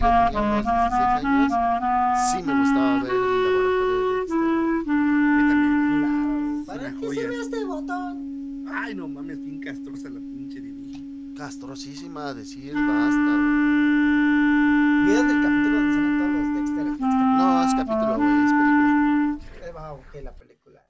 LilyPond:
\new Staff \with { instrumentName = "clarinet" } { \time 4/4 \tempo 4 = 99 ais8 gis8 ais8 b8 cis'8 ais8 b4 | cis'4 fis'2 e'4 | d'2. cis'4~ | cis'1~ |
cis'1~ | cis'4 d'2.~ | d'1 | c'4. a8 d'2 | }